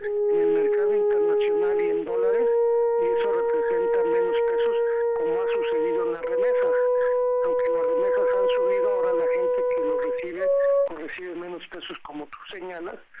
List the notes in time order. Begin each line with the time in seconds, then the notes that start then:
0.00 G#4
2.05 A#4
6.20 B4
10.37 C#5